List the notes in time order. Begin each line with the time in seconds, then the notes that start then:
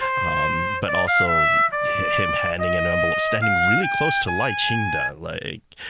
0.00 C5
0.87 D5
1.07 F5
1.27 E5
1.71 D5
2.58 D#5
3.41 F5
3.82 G5
4.26 G#5